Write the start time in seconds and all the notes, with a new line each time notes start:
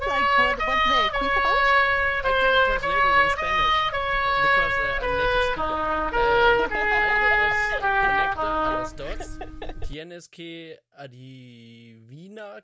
0.00 C#5
0.59 D#5
1.12 C#5
2.23 C5
2.82 C#5
3.37 D#5
3.92 C#5
5.01 B4
5.57 D#4
6.12 A#4
6.70 G#4
7.81 G4
8.35 D#4